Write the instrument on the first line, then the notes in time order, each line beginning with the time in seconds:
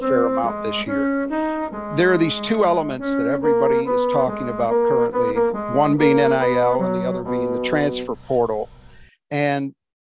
bassoon
0.00 C4
0.43 G#3
0.85 C#4
1.29 D#4
1.71 G#3
2.98 C#4
3.42 A#3
3.84 B3
4.26 G#3
4.68 A#3
5.12 B3
5.34 A#3
5.52 G#3
5.97 A#3
6.38 B3
6.78 F#3
7.23 B2